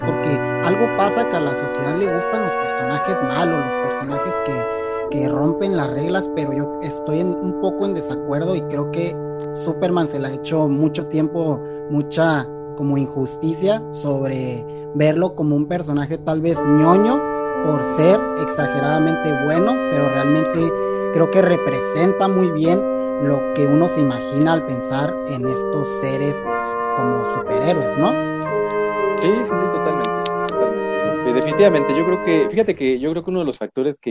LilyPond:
<<
  \new Staff \with { instrumentName = "trumpet" } { \time 4/4 \tempo 4 = 59 b'2 cis''4 d''4 | e''4 fis''2.~ | fis''1~ | fis''1~ |
fis''2~ fis''16 g''4 dis''8.~ | dis''16 d''2 dis''4.~ dis''16~ | dis''4 d''2 dis''4 | c''4 d''4 dis''4 c''4 | }
  \new Staff \with { instrumentName = "horn" } { \time 4/4 fis'2 cis''4. b'8 | a'1~ | a'1~ | a'1~ |
a'16 d''2. c''8.~ | c''16 b'2 c''4.~ c''16~ | c''4 ais'2. | gis'2 ais'4. gis'8 | }
  \new Staff \with { instrumentName = "trombone" } { \time 4/4 d'2 fis'2 | e'4 d'2.~ | d'1~ | d'1~ |
d'16 a'2 g'4.~ g'16~ | g'1~ | g'2 f'4 dis'4~ | dis'4 f'4 dis'2 | }
  \new Staff \with { instrumentName = "tuba" } { \time 4/4 b,4 b4 ais4 b4 | cis'4 d'2. | d1~ | d1~ |
d16 d'4 c'4 b4 c'8.~ | c'16 g2 c'4.~ c'16~ | c'4 g4 ais8 gis8 g8 dis8 | gis8 g8 f4 g8 dis8 gis4 | }
>>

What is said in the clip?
porque algo pasa que a la sociedad le gustan los personajes malos, los personajes que, que rompen las reglas, pero yo estoy en, un poco en desacuerdo y creo que Superman se le ha hecho mucho tiempo, mucha como injusticia sobre verlo como un personaje tal vez ñoño por ser exageradamente bueno, pero realmente creo que representa muy bien lo que uno se imagina al pensar en estos seres como superhéroes, ¿no? Sí, sí, sí, totalmente, totalmente. Digo, definitivamente, yo creo que, fíjate que yo creo que uno de los factores que